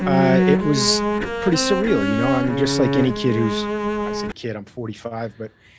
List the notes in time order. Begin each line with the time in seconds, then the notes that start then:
0.00 F#3
0.60 G#3
1.24 A#3
1.52 C4
1.87 C#4
2.47 C#3
3.06 G#3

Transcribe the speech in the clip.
Uh, it was pretty surreal, you know. I mean, just like any kid who's, I say kid, I'm 45, but